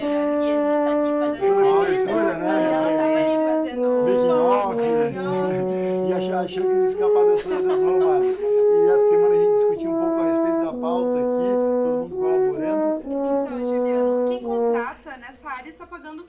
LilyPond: \new Staff \with { instrumentName = "horn" } { \time 4/4 \tempo 4 = 129 d'2. g'4 | fis'8 e'8 dis'2. | b2 ais4 fis4~ | fis2 fis'4 gis'4 |
fis'2 gis'2~ | gis'4 e'2 b4~ | b2 fis'4 dis'4 | cis'4 b2 ais4 | }